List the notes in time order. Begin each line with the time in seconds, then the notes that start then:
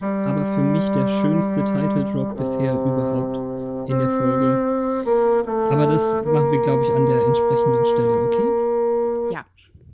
0.00 G3
2.35 C3
3.87 C4
5.04 A#3
5.45 A3
6.23 A#3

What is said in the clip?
aber für mich der schönste Title Drop bisher überhaupt in der Folge. Aber das machen wir, glaube ich, an der entsprechenden Stelle, okay? Ja.